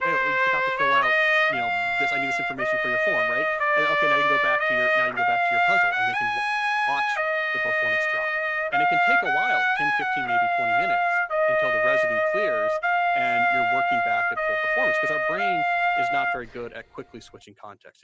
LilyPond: \new Staff \with { instrumentName = "trumpet" } { \time 4/4 \tempo 4 = 117 c''4. cis''8 dis''4 f''4~ | f''4 dis''2 d''4~ | d''4 dis''4 f''4. fis''8 | gis''2 dis''2~ |
dis''4 f''4 fis''4 gis''8 fis''8 | f''2 dis''2~ | dis''4 f''2. | dis''2 f''2 | }